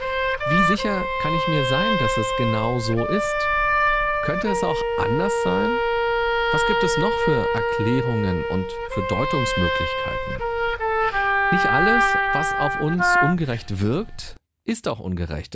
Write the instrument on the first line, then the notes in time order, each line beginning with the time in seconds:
oboe
0.00 C5
0.39 D5
0.77 C5
2.96 D5
4.44 A#4
8.90 C5
10.39 A#4
10.79 A4
11.12 G4
12.98 F4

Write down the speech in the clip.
Wie sicher kann ich mir sein, dass es genau so ist? Könnte es auch anders sein? Was gibt es noch für Erklärungen und für Deutungsmöglichkeiten? Nicht alles, was auf uns ungerecht wirkt, ist auch ungerecht.